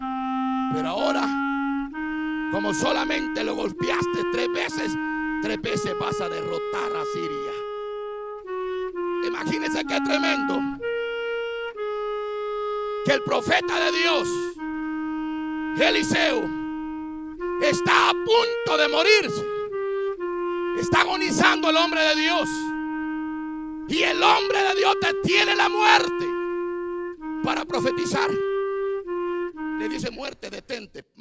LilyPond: \new Staff \with { instrumentName = "clarinet" } { \time 4/4 \tempo 4 = 64 c'4 cis'4 dis'2 | f'4 dis'4 gis'2~ | gis'4 fis'8 f'8 dis'8 cis'4 ais'8~ | ais'8 gis'2 f'4 dis'8~ |
dis'2~ dis'8 f'4 ais'8~ | ais'8 gis'8 g'8 f'4 dis'4.~ | dis'4. f'8 g'4 f'4~ | f'4 dis'8 f'8 g'4 f'8 dis'8 | }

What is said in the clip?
Pero ahora, como solamente lo golpeaste tres veces, tres veces vas a derrotar a Siria. Imagínense qué tremendo. Que el profeta de Dios, Eliseo, está a punto de morirse. Está agonizando el hombre de Dios. Y el hombre de Dios detiene la muerte para profetizar. Le dice muerte, detente,